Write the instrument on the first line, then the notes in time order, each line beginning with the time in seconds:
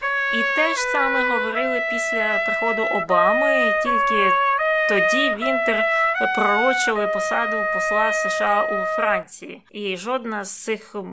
trumpet
0.01 C#5
0.76 B4
1.54 E5
3.08 D#5
3.85 C#5
4.58 D#5
5.40 E5
6.14 F#5
6.94 D#5